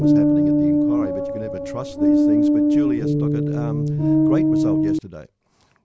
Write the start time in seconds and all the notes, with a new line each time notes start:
0.00 D4
1.00 C#4
1.97 D4
3.00 D3
3.98 D#4